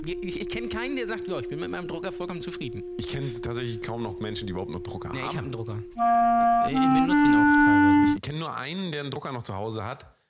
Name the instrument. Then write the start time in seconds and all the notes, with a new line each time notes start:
clarinet
0.00 F4
5.95 A#3
6.71 C4
7.07 D4